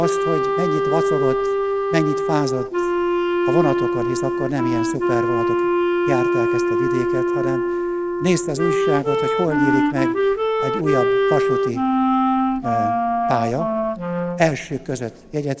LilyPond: \new Staff \with { instrumentName = "clarinet" } { \time 4/4 \tempo 4 = 133 g'1~ | g'2 f'2~ | f'2 e'4 f'4~ | f'1~ |
f'2. g'4 | a'4 d'4 e'8 g'8 a'4 | g'2 c'2 | ais2 a4 f4 | }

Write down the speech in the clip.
azt, hogy mennyit vacogott, mennyit fázott a vonatokon, hisz akkor nem ilyen szuper vonatok járták ezt a vidéket, hanem nézte az újságot, hogy hol nyílik meg egy újabb vasúti pálya, elsők között jegyet